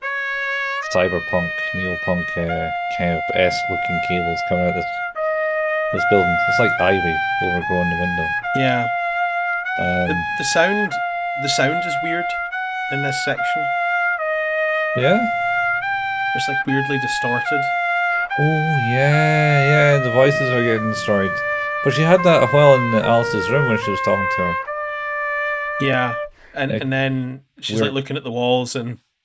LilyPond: \new Staff \with { instrumentName = "trumpet" } { \time 4/4 \tempo 4 = 73 cis''4 dis''2 f''4~ | f''2~ f''16 dis''4 f''8.~ | f''16 g''4 gis''4 f''4. fis''16~ | fis''16 gis''4 f''2 fis''8.~ |
fis''16 f''4 dis''4 f''4 g''8.~ | g''16 gis''4 f''4 g''4 f''8.~ | f''16 dis''4 d''4.~ d''16 c''4 | ais'4 c''4 d''2 | }